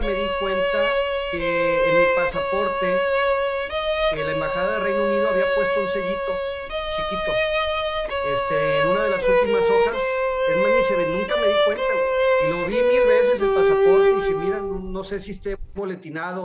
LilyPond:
\new Staff \with { instrumentName = "violin" } { \time 4/4 \tempo 4 = 130 cis''2. c''4~ | c''4 cis''2. | dis''4 cis''2.~ | cis''2~ cis''8 dis''4.~ |
dis''4. cis''2~ cis''8 | b'8 ais'4 c''2~ c''8~ | c''8 d''4 c''2 b'8~ | b'4 g'2. | }